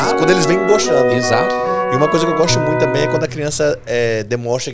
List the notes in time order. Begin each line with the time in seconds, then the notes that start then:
0.00 A#3 C#4 F#4 F#5
0.43 E5
0.82 B3 D#5
1.21 F#4 B4
1.64 F#3 C#5
2.03 E4 A#4
2.43 B2 D#4 F#4 B4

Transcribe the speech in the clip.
eles, quando eles vêm gostando. Exato. E uma coisa que eu gosto muito também é quando a criança é, demonstra